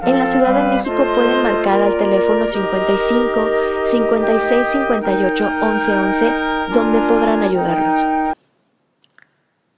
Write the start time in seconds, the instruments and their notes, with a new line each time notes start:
0.00 bassoon F3, clarinet C4, oboe A4, flute F5
0.43 bassoon G3, oboe B4
0.83 bassoon A3, clarinet F4, oboe C5, flute D#5
1.69 bassoon A#3, oboe A#4, flute D5
2.51 bassoon D#3, clarinet G4, flute D#5
4.20 oboe G4
5.01 clarinet D#4, oboe A#4, flute G5
5.88 bassoon D#4
6.68 bassoon D4, clarinet F4, flute G#5
7.53 clarinet D#4, bassoon D#4, flute G5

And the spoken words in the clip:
En la Ciudad de México pueden marcar al teléfono 55 56 58 11 11 donde podrán ayudarlos.